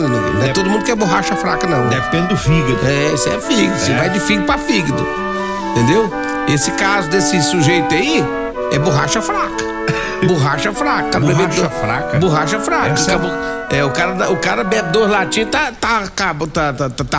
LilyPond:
<<
  \new Staff \with { instrumentName = "flute" } { \time 4/4 \tempo 4 = 123 d''4 a''4 g''4 fis''4 | e''2 d''4 e''4 | fis''8 d''8 a''2 b''8 a''8~ | a''8 g''2 fis''4 g''8~ |
g''8 fis''8 e''8 d''4 e''8 d''8 cis''8~ | cis''4. e''8 fis''4 e''4~ | e''8 d''8 cis''4 fis''4 e''4 | dis''4 cis''2 b'4 | }
  \new Staff \with { instrumentName = "oboe" } { \time 4/4 a'2 b'8 cis''8 d''4~ | d''4 cis''4 b'4 a'4~ | a'4.~ a'16 ais'16 d''4. cis''8~ | cis''8 d''4 a'2 b'8~ |
b'8 cis''4 b'2 a'8~ | a'4. gis'8 d''8 cis''8 b'8 a'8 | gis'8 fis'8 e'4 fis'2~ | fis'4 gis'4 fis'2 | }
  \new Staff \with { instrumentName = "clarinet" } { \time 4/4 fis'4 e'4 d'8 e'8 fis'4 | b4 fis'2 e'4 | d'4. e'8 fis'4. e'8~ | e'8 d'4 e'4 d'4.~ |
d'8 cis'4 fis'4 e'4.~ | e'8 fis'4 e'8 d'4 e'4 | b4 cis'2. | b4. ais16 gis16 ais4 dis'4 | }
  \new Staff \with { instrumentName = "bassoon" } { \time 4/4 d'4 cis'4 b4. a8 | gis4 ais4 b4 cis'4 | d'2 d8 g4. | a8 b4 cis'4 d'4 b8~ |
b8 ais4 b8 a8 gis4 a8~ | a8 gis8 fis8 cis'8 b8 a8 gis8 fis8 | e4 a4 ais2 | b4 e4 fis4 b,4 | }
>>